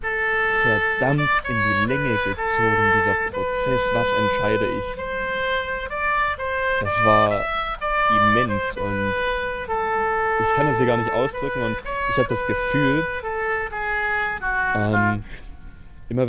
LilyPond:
\new Staff \with { instrumentName = "oboe" } { \time 4/4 \tempo 4 = 127 a'2~ a'8 d''8 cis''4 | b'4 a'2 b'4~ | b'2~ b'8 c''4.~ | c''8 d''4 c''4 d''4 e''8~ |
e''8 d''4. c''8 b'4.~ | b'8 a'2.~ a'8 | b'4 cis''4 b'2 | a'4 gis'4. fis'4 f'8 | }